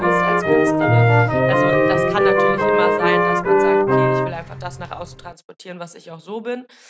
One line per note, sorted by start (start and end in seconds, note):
0.00 0.43 F3
0.00 0.44 F4
0.00 0.24 A#4
0.00 0.41 D5
0.25 0.43 G#4
0.41 0.86 D#3
0.41 0.65 A#3
0.41 0.76 G4
0.41 0.73 D#5
0.65 1.08 D#4
0.79 0.88 G#4
0.79 1.29 F5
0.86 1.29 A#2
0.86 1.30 A#4
1.08 1.27 D4
1.27 1.51 C3
1.27 1.48 D#4
1.27 2.16 C5
1.27 2.15 D#5
1.51 1.72 D3
1.51 1.71 F4
1.71 1.93 D#3
1.71 2.35 G4
1.94 2.16 F3
2.16 2.59 G3
2.16 2.58 B4
2.16 2.57 D5
2.35 2.56 F4
2.57 3.00 G#3
2.57 3.02 D#4
2.57 2.99 C5
2.57 2.79 C5
2.80 2.98 A#4
2.98 3.43 F3
2.98 3.45 F4
2.98 3.41 G#4
2.98 3.42 D5
3.44 3.86 G3
3.44 3.88 D4
3.44 4.33 G4
3.44 3.86 B4
3.86 4.29 C3
3.86 4.33 D#4
3.86 4.30 C5